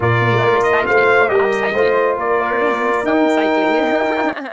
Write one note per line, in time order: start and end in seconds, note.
0.00 0.43 A#2
0.00 1.28 F4
0.00 0.87 A#4
0.00 0.63 D5
0.43 0.86 A#3
0.63 0.85 D#5
0.85 1.30 A3
0.85 1.31 C5
0.85 1.29 F5
1.28 1.73 G3
1.28 1.71 G4
1.28 1.73 A#4
1.28 2.15 D#5
1.73 2.17 A3
1.73 3.06 F4
1.73 2.16 C5
2.16 3.03 A#3
2.16 4.33 A#4
2.16 3.05 D5
3.03 4.33 D#4
3.03 4.33 G5